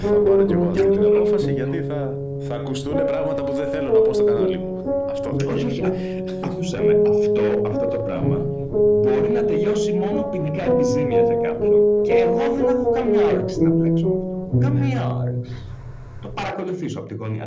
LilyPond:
\new Staff \with { instrumentName = "tuba" } { \time 4/4 \tempo 4 = 124 gis8 g8 f8 g8 gis4 cis4~ | cis2 cis'2 | a8 gis8 fis4 cis'4 cis4 | fis2 gis2 |
cis'4 cis4 gis2~ | gis4 cis'4 b4 ais4 | gis4 ais4 b8 ais8 gis8 fis8 | e4 fis4 b,2 | }